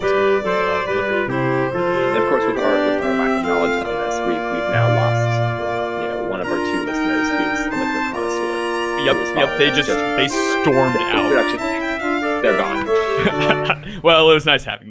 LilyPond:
<<
  \new Staff \with { instrumentName = "violin" } { \time 4/4 \tempo 4 = 140 d''2. c''4~ | c''2 d''4 e''4 | f''4 d''2.~ | d''2. ais''4 |
g''2 a''4 ais''4~ | ais''2 g''4 f''4 | g''4 a''4 ais''4 a''8 g''8 | f''4 e''8 f''16 g''16 e''4 d''4 | }
  \new Staff \with { instrumentName = "trumpet" } { \time 4/4 b'4 c''4 b'4 g'4 | a'2 g'2 | f'1~ | f'2. ais'4~ |
ais'2 c''4 d''4~ | d''1 | c''2 d''4 e''4~ | e''8 d''4 cis''16 b'16 cis''4 a'4 | }
  \new Staff \with { instrumentName = "clarinet" } { \time 4/4 g'4 a'4 g'8 f'8 e'4 | f'4. e'8 d'4 c'4~ | c'4 ais2.~ | ais2. f'4 |
dis'2. f'4~ | f'2 ais'4 a'4 | g'4 f'2 e'4 | f'8 a'8 ais'8 e'8 a'8 g'8 fis'4 | }
  \new Staff \with { instrumentName = "tuba" } { \time 4/4 g4 fis4 g4 c4 | f8 g8 a4 b4 c'4 | a4 ais2 ais,4~ | ais,4 ais2 d'4 |
dis'4 d'4 c'4 ais4~ | ais2~ ais8 c'8 d'4 | e'4 f'4 d'4 cis'4 | d'4 g4 a4 d4 | }
>>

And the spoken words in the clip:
whiskey, uh, liquor. And of course, with our with our lack of knowledge on this, we've we've now lost, you know, one of our two listeners who's a liquor connoisseur. Yep, yep. They just, just they stormed The out. introduction segment, they're gone. well, it was nice having